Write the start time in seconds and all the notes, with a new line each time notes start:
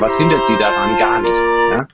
0.00 E4 G4 C5
0.08 A#5
0.61 F4 A5
1.21 A#3 D5 A#5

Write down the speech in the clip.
Was hindert sie daran? Gar nichts. Ja?